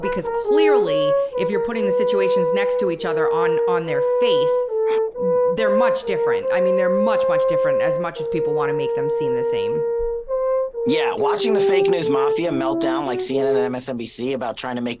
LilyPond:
\new Staff \with { instrumentName = "horn" } { \time 4/4 \tempo 4 = 140 b'8 ais'8 gis'4 cis''4 b'8 ais'8 | b'2. ais'4~ | ais'4 b'2 a'4 | b'4 c''4 ais'4 c''4~ |
c''2. ais'4~ | ais'1 | c''4 ais'4 gis'8 g'4. | a'4 e'4. fis'8 gis'4 | }